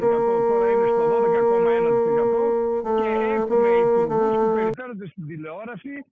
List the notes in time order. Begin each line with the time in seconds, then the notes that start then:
0.00 A#3
2.83 A3
3.49 A#3
4.08 A3